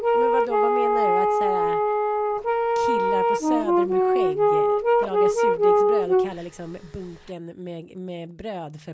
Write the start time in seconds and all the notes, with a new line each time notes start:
0.00 A#4
0.47 G#4
2.43 A#4
3.39 D#4
3.63 F4
3.86 F#4
4.34 G#4
4.81 A#4
5.10 G#4
5.33 A#4
5.56 G#4
6.05 F#4